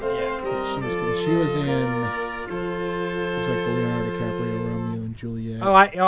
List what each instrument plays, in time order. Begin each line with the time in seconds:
0.00 tuba A3, cello C4, violin C5, oboe F5
0.42 tuba G3, violin A#4, oboe D#5
0.80 tuba F3, cello F4, violin A4, oboe D5
1.25 oboe D#5
1.64 tuba A#3, violin A#4, oboe D5
2.48 tuba F3, violin A4, oboe C5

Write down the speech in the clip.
Yeah. she was she was in looks like the Leonardo DiCaprio Romeo and Juliet. Oh, I oh